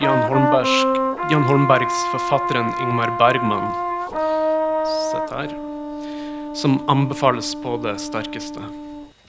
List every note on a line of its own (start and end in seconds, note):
0.01 0.31 D#4
0.32 0.60 D4
0.60 1.17 C4
1.17 4.11 F4
4.13 5.30 D#4
5.30 9.12 D4